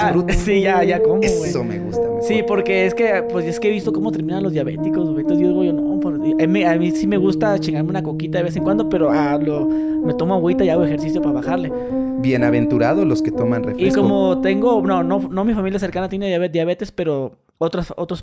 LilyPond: \new Staff \with { instrumentName = "tuba" } { \time 4/4 \tempo 4 = 126 f4 g4 a4 f4 | ais1 | dis2 dis'4 d'4~ | d'4 dis'2 dis4~ |
dis2 dis'4 d'4 | dis'4 b4 c'8 d'8 dis'8 d'8 | c'8 b8 c'4 d'4 dis'4 | b4 c'2. | }